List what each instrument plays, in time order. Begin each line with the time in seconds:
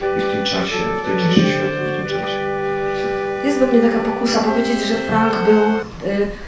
0.00 tuba G3, saxophone G4, clarinet B4, trumpet D5
0.68 tuba F#3, clarinet A4, saxophone A4
1.03 clarinet B4
1.37 tuba D3, saxophone G4, clarinet C5
1.74 saxophone F#4
2.04 tuba G3, saxophone G4, clarinet B4
4.46 tuba C4, clarinet C5, trumpet E5
5.16 tuba A3, saxophone A4, trumpet F#5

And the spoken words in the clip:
i w tym czasie, w tej mhm. części świata i w tym czasie. Jest we mnie taka pokusa powiedzieć, że Frank był y,